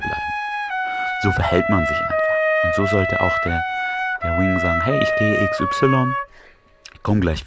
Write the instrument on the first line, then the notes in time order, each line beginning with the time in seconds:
trumpet
0.00 G#5
0.69 F#5
1.41 E5
2.09 D#5
2.79 E5
3.48 F#5
4.20 E5
4.89 D#5
5.58 C#5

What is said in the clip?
bleiben? So verhält man sich einfach. Und so sollte auch der, der Wing sagen, hey, ich gehe XY, ich komme gleich